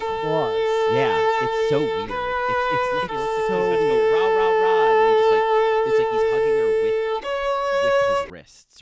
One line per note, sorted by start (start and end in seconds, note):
0.00 2.07 A4
2.09 3.08 B4
3.08 7.22 A4
7.23 8.26 C#5